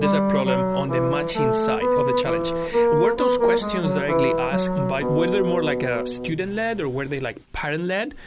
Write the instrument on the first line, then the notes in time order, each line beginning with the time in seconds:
bassoon
0.00 G3
0.44 F#3
0.87 E3
1.33 A3
1.78 B3
2.24 E3
2.71 A#3
3.16 B3
3.38 A#3
3.60 G#3
3.81 F#3
4.07 E3
4.50 F#3
4.98 B2